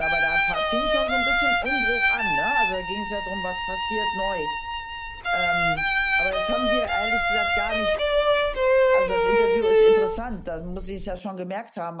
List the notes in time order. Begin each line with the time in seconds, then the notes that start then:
0.00 G5
0.53 D#5
1.08 F5
1.65 G5
2.18 A5
2.73 A#5
5.24 F5
5.76 G5
6.32 D#5
6.87 F5
7.69 D#5
7.98 D5
8.55 C5
9.08 A#4
9.61 A4